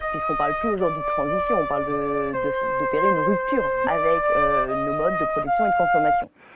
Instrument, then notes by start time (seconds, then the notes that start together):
flute
0.00 D#5
0.79 D5
2.33 C5
3.87 D5
4.66 D#5
5.45 F5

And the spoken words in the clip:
puisqu'on parle plus aujourd'hui de transition, on parle de- de- d'opérer une rupture avec euh, nos modes de production et de consommation.